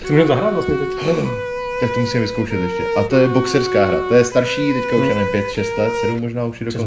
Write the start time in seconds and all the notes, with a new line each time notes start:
0.03 F#4
1.23 B4
2.48 A#4
3.10 F#4
4.30 B4
5.55 A#4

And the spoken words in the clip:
Co můžeme zahrát vlastně teď? Tak to musím vyzkoušet ještě. A to je boxerská hra. To je starší, teďka už nevím, 5, 6 let, 7 možná už je dokonce.